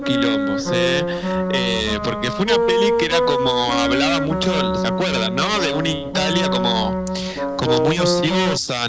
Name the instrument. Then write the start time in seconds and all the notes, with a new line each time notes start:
bassoon
0.00 C#4
0.64 F3
1.21 F#3
1.85 G#3
2.45 A#3
3.08 B3
3.67 C#4
4.28 F#3
5.52 C#3
6.13 F#3
7.34 C#3
7.63 D#3
7.96 F3
8.28 F#3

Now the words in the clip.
quilombos, ¿eh? Eh, porque fue una peli que era como, hablaba mucho, ¿se acuerdan, no? De una Italia como, como muy ociosa,